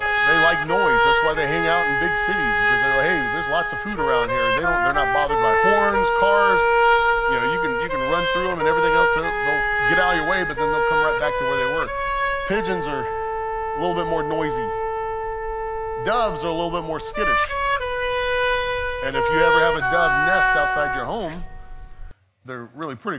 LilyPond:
\new Staff \with { instrumentName = "oboe" } { \time 4/4 \tempo 4 = 91 gis'4 ais'4 gis'2~ | gis'2 ais'8 c''8 f'8 g'8 | a'4 ais'2. | c''4 ais'4 gis'2 |
ais'4 b'4 cis''4 a'4~ | a'1~ | a'2 d''8 cis''8 b'4~ | b'4 ais'4 fis'2 | }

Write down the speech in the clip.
they like noise. That's why they hang out in big cities because they're like, hey, there's lots of food around here. They don't, they're not bothered by horns, cars. You know, you can, you can run through them and everything else. They'll, they'll get out of your way, but then they'll come right back to where they were. Pigeons are a little bit more noisy. Doves are a little bit more skittish. And if you ever have a dove nest outside your home, they're really pretty.